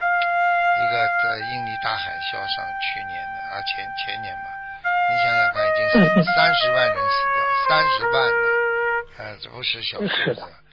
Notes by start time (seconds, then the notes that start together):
0.00 F5
1.38 G5
4.83 F5
5.55 D#5
6.26 F5
6.60 D#5
6.95 C#5
7.64 C5
8.01 A#4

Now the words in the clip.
一个在印尼大海啸上，去年的啊前前年吧，你想想看，已经是三十万人死掉，三十万呢，啊，这不是小数字，